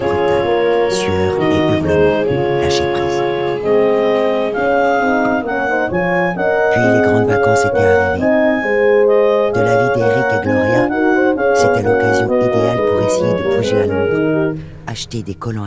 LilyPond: <<
  \new Staff \with { instrumentName = "clarinet" } { \time 4/4 \tempo 4 = 132 cis''2. dis''4 | c''4 cis''2. | dis''2 f''2 | fis''4 gis''4 fis''2 |
f''4 fis''4 gis''2 | dis''4 f''4 fis''4 gis''4 | fis''4 f''4 fis''4 dis''4~ | dis''4 cis''4 b'8 ais'4. | }
  \new Staff \with { instrumentName = "horn" } { \time 4/4 gis'4 ais'2. | gis'1~ | gis'1 | ais'8 c''8 cis''4 dis''2 |
cis''2 dis''4 c''4~ | c''4 cis''2 c''4 | ais'8 c''8 cis''4 fis'2 | b'4. ais'8 gis'4. g'8 | }
  \new Staff \with { instrumentName = "horn" } { \time 4/4 f'2 fis'2 | dis'4 f'2. | c'2 cis'4 dis'4 | cis'8 dis'8 f'4 ais'4 gis'4~ |
gis'4 ais'4 dis'4 gis'4~ | gis'2 ais'4 dis'8 f'8 | fis'4 gis'4 cis'4 b8 cis'8 | dis'4 gis8 ais8 c'8 cis'8 dis'4 | }
  \new Staff \with { instrumentName = "tuba" } { \time 4/4 cis'4 ais4 fis4 dis4 | gis4 cis2. | gis2 cis'4 c'4 | ais4 f4 cis'4 c'4 |
cis'4 ais4 c'4 gis4~ | gis4 cis'4 ais4 c'8 d'8 | dis'4 cis'8 b8 ais4 b8 ais8 | gis8 fis8 f8 g8 gis4 dis4 | }
>>